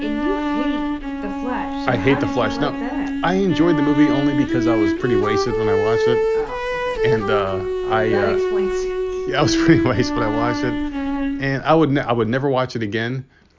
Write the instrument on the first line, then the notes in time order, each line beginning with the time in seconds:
viola
0.00 D4
1.01 C#4
3.49 D4
4.47 E4
4.98 F#4
5.22 G4
5.47 A4
6.47 B4
6.96 A4
7.19 G4
7.47 F#4
9.40 E4
9.93 D4
10.91 C#4